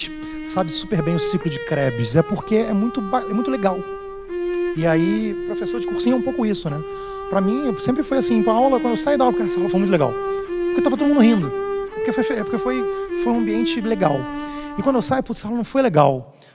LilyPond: \new Staff \with { instrumentName = "viola" } { \time 4/4 \tempo 4 = 126 dis'2 gis'4 ais'4~ | ais'8 gis'8 g'2.~ | g'4 f'4 e'4 f'4~ | f'2 g'2~ |
g'4 f'4 dis'4 f'4~ | f'4 g'4 f'4 d'4 | g'4 a'4 g'4. f'8 | e'4 d'2. | }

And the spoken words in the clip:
sabe super bem o ciclo de Krebs, é porque é muito, é muito legal. E aí, professor de cursinho é um pouco isso, né? Para mim, sempre foi assim, para aula, quando eu saio da aula, essa aula foi muito legal. É porque estava todo mundo rindo. É porque, foi, é porque foi, foi um ambiente legal. E quando eu saio, putz, essa aula não foi legal.